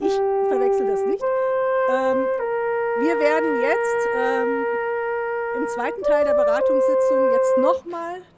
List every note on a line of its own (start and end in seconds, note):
0.00 1.19 G4
1.19 2.39 C5
2.39 5.99 A#4
6.02 6.59 D5
6.59 7.79 C5